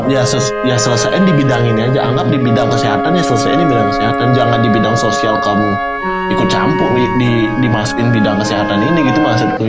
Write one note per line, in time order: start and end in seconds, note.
0.00 2.40 G#3
0.00 6.02 G#4
0.00 2.39 C5
0.00 2.42 D#5
2.39 4.80 C#4
2.39 8.39 C#5
2.39 5.99 F5
4.82 6.02 C#3
5.99 7.21 F#3
5.99 7.20 F#4
5.99 7.19 A#5
7.19 9.57 G#3
7.19 7.80 D#4
7.19 8.99 G#5
7.82 8.39 C#4
8.39 9.57 D#4
8.39 9.57 C5
9.03 9.57 F#5